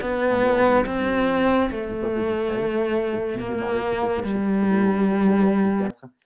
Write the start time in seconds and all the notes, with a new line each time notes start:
0.00 B3
0.85 C4
1.70 A3
3.38 A#3
4.23 G3